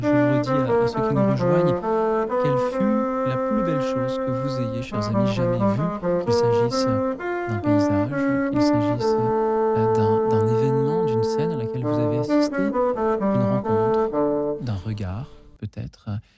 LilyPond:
\new Staff \with { instrumentName = "bassoon" } { \time 4/4 \tempo 4 = 132 d'4 c'8 ais8 a8 g8 f4 | a4 b4 c'2~ | c'2~ c'8. gis8 g8 f16~ | f16 g8 gis8 f8 ais4 c'4 f'16~ |
f'8. d'4 cis'4 d'4 a16~ | a1~ | a2 d4 d'8 cis'8 | b8 a8 g4 a4 d4 | }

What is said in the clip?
je le redis à, ceux qui nous rejoignent, quelle fut la plus belle chose que vous ayez, chers amis, jamais vue, qu'il s'agisse d'un paysage, qu'il s'agisse d'un événement, d'une scène à laquelle vous avez assisté, d'une rencontre, d'un regard peut-être,